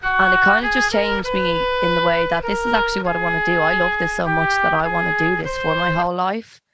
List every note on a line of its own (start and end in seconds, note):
0.02 0.62 F#4
0.62 0.91 G#4
0.91 1.21 A#4
1.24 2.43 B4
2.43 3.03 A#4
3.05 4.24 G#4
4.24 4.83 G4
4.83 5.43 G#4
5.44 6.04 C5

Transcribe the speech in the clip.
And it kind of just changed me in the way that this is actually what I want to do. I love this so much that I want to do this for my whole life.